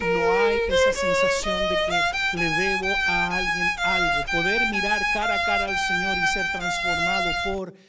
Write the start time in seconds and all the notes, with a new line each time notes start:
0.00 A#4
0.69 C5
0.95 C#5
1.43 D#5
1.90 F5
2.12 G5
2.36 G#5
2.82 G5
3.30 G#5
3.77 F5
4.27 G5
4.72 G#5
5.21 F5
5.67 G5
6.60 F5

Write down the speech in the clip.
no hay esa sensación de que le debo a alguien algo. Poder mirar cara a cara al Señor y ser transformado por